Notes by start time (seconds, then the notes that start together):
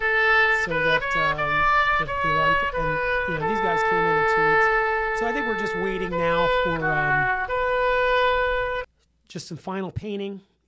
0.00 A4
0.70 B4
1.00 C#5
1.37 D5
2.06 C#5
2.72 B4
3.40 A4
6.11 B4
6.81 F#4
7.48 B4